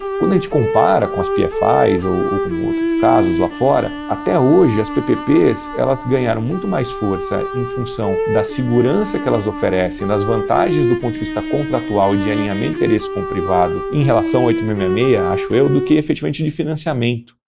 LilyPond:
\new Staff \with { instrumentName = "viola" } { \time 4/4 \tempo 4 = 120 g'4 a'4 g'4 a'4 | g'4 e'2 d'4~ | d'1~ | d'4 g'2. |
a'4 d'2. | g'4 f'4 dis'2 | d'4 dis'8 f'8 g'2 | e'4. fis'8 g'4 fis'4 | }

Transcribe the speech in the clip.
quando a gente compara com as PFIs ou, ou, com outros casos lá fora, até hoje as PPPs elas ganharam muito mais força em função da segurança que elas oferecem, das vantagens do ponto de vista contratual e de alinhamento de interesse com o privado em relação ao 8666, acho eu, do que efetivamente de financiamento.